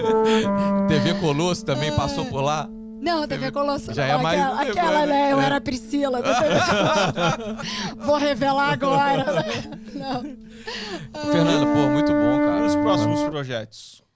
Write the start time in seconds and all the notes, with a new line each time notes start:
0.00 A3
0.41 G3
1.23 A3
11.23 D4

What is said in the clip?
TV Colosso também passou por lá. Não, TV Colosso. Já não, é mais aquela, um aquela, né? né? Eu É. era a Priscila. Vou revelar agora. né? Não. Fernanda, pô, muito bom, cara. E os próximos projetos?